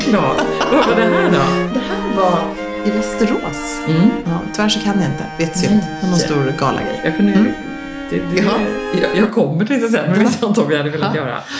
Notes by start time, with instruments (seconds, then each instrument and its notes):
0.00 cello D#3, viola A#3, violin G4 D#5
0.45 violin C#5
0.83 cello F3, viola F4, violin G#4 C5
1.29 violin C#5
1.66 cello G3, viola D#4, violin A#4 D#5
2.55 cello G#3, violin C5 F5
3.38 cello A#3, viola D4, violin A#4
4.23 cello D#3, viola D#4, violin G5
6.78 cello D#4
7.63 cello C#4
8.42 cello C4, violin G#4 G#5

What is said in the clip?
Såklart. Vad var det här då? Det här var i Västerås. Ja, tyvärr så kan jag inte. Det är synd. Mm. Det var någon stor galagrej. Jag kunde... Det, det, Ja. jag, jag kommer jag säga, men inte om jag hade velat göra.